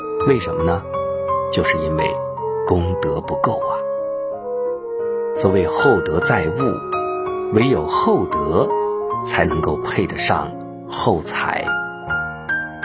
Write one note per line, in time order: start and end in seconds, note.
0.00 0.40 A4
0.41 0.81 B4
0.81 2.39 C#5
2.39 2.79 A4
2.80 3.20 B4
3.20 4.40 C#5
4.41 4.80 B4
4.80 6.80 A#4
6.80 8.37 F#4
8.37 9.17 G#4
9.19 9.99 F#4